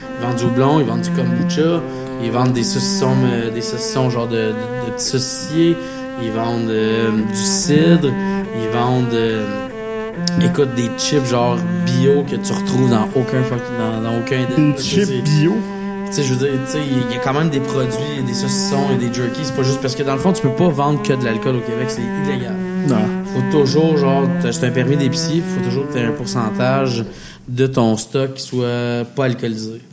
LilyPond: \new Staff \with { instrumentName = "cello" } { \time 4/4 \tempo 4 = 71 c'4 f4 c4 g4 | a4 b4 c'2 | gis8 g8 f8 g8 a8 ais8 c'8 a8 | f8 c'4 f4 g4 a8 |
b8 c'4 g2 c'8 | b8 a4 g4 c'4 a8~ | a8 gis4 a8 g8 fis4 g8 | f4 e4 fis8 d8 g4 | }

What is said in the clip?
ils vendent du houblon, ils vendent du kombucha, ils vendent des saucissons, euh, des saucissons genre de, de, de petits saucissiers, ils vendent euh, du cidre, ils vendent, écoute, des chips genre bio que tu retrouves dans aucun dans, dans aucun Des là, chips c'est- bio? tu sais, je veux dire, tu sais, il y a quand même des produits, des saucissons et des jerkies. C'est pas juste parce que dans le fond, tu peux pas vendre que de l'alcool au Québec, c'est illégal. Non. Faut toujours, genre, t'as- c'est un permis d'épicier, faut toujours que tu aies un pourcentage de ton stock qui soit pas alcoolisé.